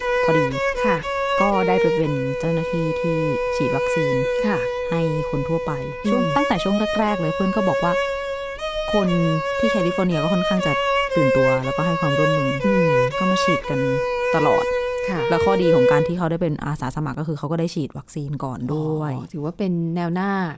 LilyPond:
\new Staff \with { instrumentName = "violin" } { \time 4/4 \tempo 4 = 119 b'4 cis''8 b'8 cis''4 ais'4 | b'1~ | b'1 | cis''4 dis''4 cis''2~ |
cis''4 dis''4 cis''2 | dis''4 cis''4 c''4 cis''4~ | cis''4 b'4 cis''4 b'4~ | b'2 ais'4 b'4 | }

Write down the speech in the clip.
พอดีค่ะก็ได้ไปเป็นเจ้าหน้าที่ที่ฉีดวัคซีนค่ะให้คนทั่วไปช่วงอืมตั้งแต่ช่วงแรก ๆ เลยเพื่อนก็บอกว่าคนที่แคลิฟอร์เนียก็ค่อนข้างจะตื่นตัว แล้วก็ให้ความร่วมมือออืมก็มาฉีดกันตลอดค่ะแล้วข้อดีของการที่เขาได้เป็นอาสาสมัครก็คือเขาก็ได้ฉีดวัคซีนก่อนด้วยอ๋อถือว่าเป็นแนวหน้า